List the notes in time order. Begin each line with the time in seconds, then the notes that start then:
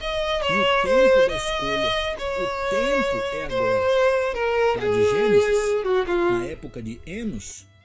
0.00 D#5
0.42 C#5
0.85 C5
1.29 D#5
2.18 C#5
3.49 C5
4.34 A#4
4.80 G#4
5.84 F#4
6.07 F4